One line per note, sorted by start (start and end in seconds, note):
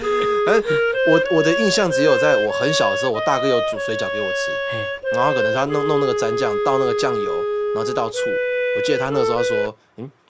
0.01 0.64 G#4
0.64 0.93 A#4
0.93 1.24 C5
1.24 1.86 C#5
1.88 2.48 C5
2.48 3.11 C#5
3.12 3.75 D#5
3.75 5.00 C#5
5.02 5.65 C5
5.67 8.13 G#4
8.13 9.07 B4
9.09 9.36 A4
9.36 9.67 B4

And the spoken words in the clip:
哎，我我的印象只有在我很小的时候，我大哥有煮水饺给我吃，然后可能他弄弄那个蘸酱，倒那个酱油，然后再倒醋。我记得他那个时候他说，嗯，